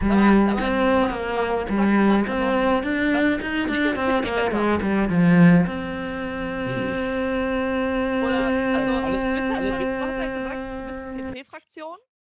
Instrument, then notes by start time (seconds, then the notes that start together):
cello
0.01 G3
0.60 C4
1.09 A#3
1.69 G3
2.27 C4
2.83 D4
3.41 D#4
3.68 D4
3.95 C4
4.23 A#3
4.51 G#3
4.81 G3
5.09 F3
5.66 C4